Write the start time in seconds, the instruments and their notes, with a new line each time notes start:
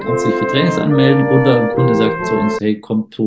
0.00 tuba A3, trombone C4, trumpet C5
0.06 horn F4
0.48 horn D#4
0.87 tuba A#3, trombone A#3, horn D4, trumpet D5
1.71 tuba E3, horn G4, trumpet C5
2.18 tuba F#3, trombone A3, horn A4